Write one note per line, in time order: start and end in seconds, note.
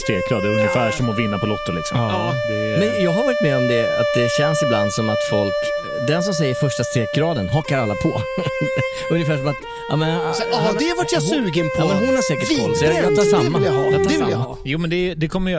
0.00 0.98 C5
1.00 7.64 D5
7.64 9.61 C5
9.61 11.55 A#4
11.55 12.53 C5
12.54 13.01 A#4
13.01 13.50 G#4
13.52 14.51 G4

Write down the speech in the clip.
stekrad är ungefär som att vinna på Lotto. Liksom. Ja. Det är, Men jag har varit med om det, att det känns ibland som att folk, den som säger första stekraden hakar alla på. Ungefär som att, ja men... Så, ja, det vart jag sugen på. Ja, men hon har säkert koll, så jag, jag tar Vidbränt, samma. Det vill jag ha. tar Det vill jag ha. Jo men det, det kommer ju